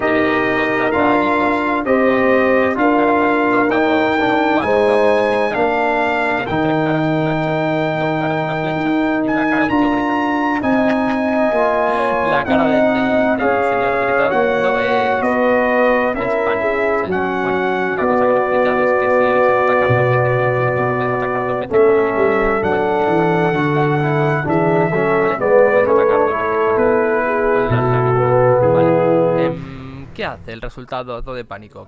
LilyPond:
<<
  \new Staff \with { instrumentName = "trumpet" } { \time 4/4 \tempo 4 = 65 dis''4 f''4 dis''4 f''4 | g''4 gis''4 f''4 g''4~ | g''2 gis''8 ais''4 gis''8~ | gis''4. fis''4 f''4 fis''8~ |
fis''8 dis''4 e''4 fis''4 d''8~ | d''2.~ d''8 e''8~ | e''8 fis''2 e''4 d''8 | cis''4 b'4 a'4 gis'4 | }
  \new Staff \with { instrumentName = "horn" } { \time 4/4 ais'2 c''4 ais'4~ | ais'4 c''4 ais'2~ | ais'2.~ ais'8 dis''8~ | dis''4 cis''8 dis''4 cis''4.~ |
cis''8 b'4 ais'8 gis'8 fis'4.~ | fis'2.~ fis'8 a'8~ | a'2~ a'8 gis'8 a'8 b'8~ | b'8 a'4 gis'8 fis'4 e'4 | }
  \new Staff \with { instrumentName = "trombone" } { \time 4/4 g'4 f'4 g'4 f'4 | dis'8 d'8 dis'4 d'4 dis'4~ | dis'2~ dis'8 f'4 dis'8~ | dis'8 f'4 dis'4 gis'4 fis'8~ |
fis'4. e'4 cis'4 b8~ | b2.~ b8 cis'8~ | cis'8 d'4 fis'8 e'8 d'8 cis'8 b8 | cis'16 d'16 e'2 b4. | }
  \new Staff \with { instrumentName = "tuba" } { \time 4/4 dis'4 d'4 c'4 d'4 | dis'4 gis4 ais4 dis4~ | dis4. dis'4 d'4 c'8~ | c'8 ais4 c'4 cis'4 ais8~ |
ais8 b4 cis'4 fis4 b8~ | b4. b,4 b4 a8 | g8 fis8 e8 d4 e8 fis8 gis8 | a4 b4 b,4 e4 | }
>>